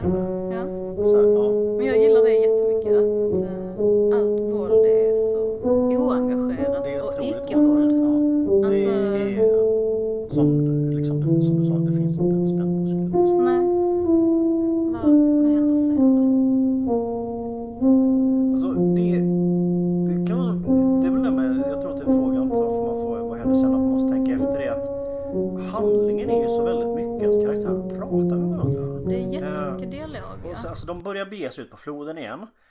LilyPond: \new Staff \with { instrumentName = "tuba" } { \time 4/4 \tempo 4 = 64 fis4 gis4 a4 gis8 fis8 | gis4 a4 b4 cis'4 | d'4 g4 a4 d4 | e4 f4 f'4 e'4 |
d'4 c'4 ais4 c'4 | f2 c'4 cis'8 c'8 | ais4 c'4 cis'4 fis8 gis8 | ais4 gis8 fis8 f8 cis8 fis4 | }